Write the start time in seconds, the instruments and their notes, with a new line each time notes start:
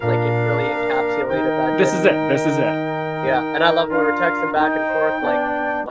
0.00 tuba A#2, trombone D4, horn A#4, trumpet F5
0.65 tuba A#3
1.28 tuba D#3, trombone D#4, trumpet G5
3.26 tuba D#4
3.89 tuba D4, trombone F4, trumpet F5
4.56 trombone D#4, tuba D#4, trumpet G5
4.87 horn C5
5.21 tuba B3, trombone D4, horn D5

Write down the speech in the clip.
like it really encapsulated that. This is it. This is it. Yeah, and I love when we were texting back and forth, like, oh